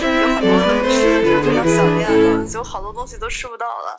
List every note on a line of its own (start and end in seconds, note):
0.00 0.62 C4
0.00 0.43 C4
0.00 0.41 E4
0.00 0.41 E5
0.41 0.63 F#3
0.41 0.60 A4
0.41 0.81 D5
0.60 0.84 G#3
0.60 0.84 B3
0.60 1.01 B4
0.81 1.22 A3
0.81 1.03 C4
0.81 1.22 C5
1.01 1.23 E4
1.01 1.42 A4
1.22 1.62 D3
1.22 1.42 F4
1.22 1.44 B4
1.42 1.62 B3
1.42 1.52 G#4
1.42 1.52 C5
1.52 1.63 F#4
1.52 1.62 D5
1.62 2.03 E3
1.62 1.82 E4
1.62 2.05 G#4
1.62 2.03 B4
1.82 2.02 D4
2.05 2.48 A2
2.05 2.46 C#4
2.05 2.47 E4
2.05 2.46 A4